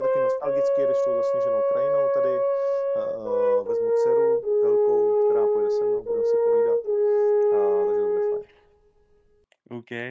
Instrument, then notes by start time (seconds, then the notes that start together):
horn
0.00 C5
0.42 C#5
3.25 B4
3.65 A#4
4.43 G#4
6.05 A#4
6.84 G#4